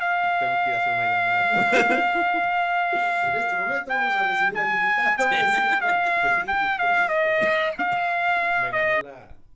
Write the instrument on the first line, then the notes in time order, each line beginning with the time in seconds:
trumpet
0.00 F5
3.88 G5
4.54 G#5
5.17 G5
5.80 F5
6.47 G5
6.78 F5
7.09 D#5
7.78 F5
8.72 D#5